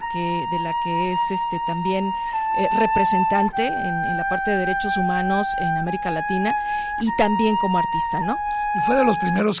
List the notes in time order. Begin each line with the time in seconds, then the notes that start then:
0.00 A#5
2.32 A5
3.52 G5
5.84 G#5
7.06 A#5
8.22 G#5